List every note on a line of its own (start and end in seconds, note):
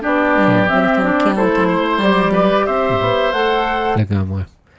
0.00 0.69 B3
0.00 0.66 D4
0.00 1.34 G4
0.00 0.68 D5
0.68 1.35 C4
0.68 1.02 C4
0.68 1.01 E5
1.02 1.35 D4
1.02 1.34 D5
1.35 2.01 A3
1.35 2.02 E4
1.35 1.67 A4
1.35 2.02 C5
1.67 2.32 C5
2.02 2.67 G3
2.02 3.33 G4
2.02 2.66 D5
2.32 2.65 B4
2.66 3.00 C4
2.66 3.98 C5
2.66 3.32 E5
3.00 3.32 B3
3.32 3.98 A3
3.32 3.98 A4
3.32 3.98 F#5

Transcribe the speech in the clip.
אה, כן. ולקרקע אותם על האדמה. Mm-hmm. לגמרי.